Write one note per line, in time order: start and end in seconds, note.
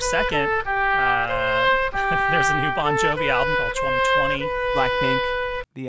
0.00 0.31 B4
0.32 0.63 A4
0.65 1.27 G4
1.28 1.91 C5
1.92 2.84 G4
2.84 3.15 A4
3.16 3.74 B4
3.74 4.37 C5
4.39 5.64 B4